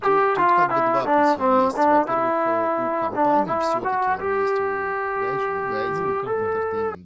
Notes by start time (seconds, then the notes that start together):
0.02 G4
0.37 F4
0.69 E4
1.05 D4
1.38 C4
1.76 D4
2.06 E4
3.14 D4
3.46 E4
3.84 F#4
4.19 G4
6.26 A4